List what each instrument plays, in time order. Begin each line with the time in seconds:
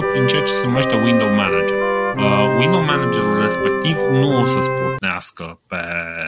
0.00 tuba G3, trombone G4, horn B4, trumpet D5
0.72 tuba C4, horn C5, trumpet D#5
1.43 tuba G3, horn B4, trumpet D5
1.79 trombone F4
2.13 tuba C3, trombone D#4, horn G4, trumpet C5
2.85 tuba F3, trombone C4, horn G#4, trumpet D5
3.56 tuba G3, horn G4
3.92 trombone B3
4.26 tuba C3, trombone C4, trumpet C5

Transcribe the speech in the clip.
prin ceea ce se numește Window Manager. Uh, window Managerul respectiv nu o să-ți pornească pe,